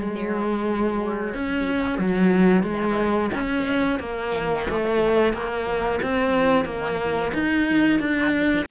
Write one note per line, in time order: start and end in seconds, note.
0.00 1.33 G#3
1.34 1.98 C#4
1.98 2.63 F#3
2.63 3.29 G#3
3.34 3.99 C#4
3.99 4.66 A#3
4.70 5.33 A3
5.33 5.99 A#3
6.02 6.65 C4
6.65 7.32 A#3
7.33 7.99 D#4
7.99 8.66 D4